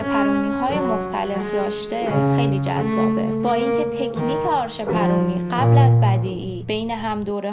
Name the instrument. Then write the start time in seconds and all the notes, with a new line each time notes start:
double bass
0.00 C#4
0.72 F#3
1.39 G#3
2.09 C#3
2.79 A3
3.47 A#3
4.17 D#3
4.91 F3
5.58 A#2